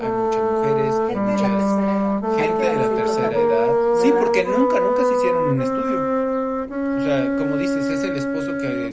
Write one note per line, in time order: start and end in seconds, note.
0.00 1.11 A3
1.13 2.21 G3
2.21 3.32 A3
3.33 4.44 A#3
4.44 5.55 B3
5.56 6.67 C4
6.69 8.91 C#4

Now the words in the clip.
hay muchas mujeres, hay Gente de la tercera edad. Gente de la tercera también, edad. Sí, porque nunca, nunca se hicieron un estudio. O sea, como dices, es el esposo que